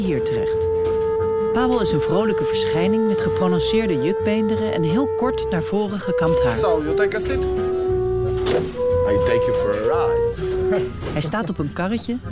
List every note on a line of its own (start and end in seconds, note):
0.00 6.00 A4
6.02 6.54 B4
6.54 6.82 A4
6.85 7.11 G4
7.11 8.74 F#4
8.74 9.82 B4
9.82 10.36 A#4
10.38 10.92 F#4